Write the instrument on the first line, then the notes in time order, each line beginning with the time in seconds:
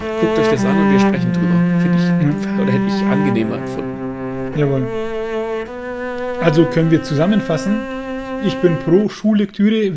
cello
0.00 A3
0.57 G3
1.13 F3
2.29 G3
3.38 C3
4.55 A3
5.66 B3
6.80 C4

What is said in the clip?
Guckt euch das an und wir sprechen drüber. Finde ich, mhm. oder hätte ich angenehmer empfunden. Jawohl. Also können wir zusammenfassen. Ich bin pro Schullektüre.